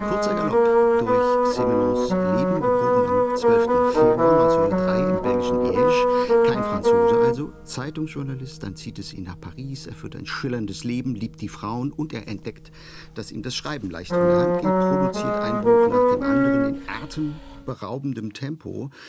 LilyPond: \new Staff \with { instrumentName = "bassoon" } { \time 4/4 \tempo 4 = 115 gis4 ais4 b4 b,4 | fis4 b4. ais8 b8 dis8 | e4 fis4 b,4 b4 | ais8 gis8 ais4 dis2~ |
dis1~ | dis1~ | dis2. f4 | fis4 gis4 ais8 b8 cis'4 | }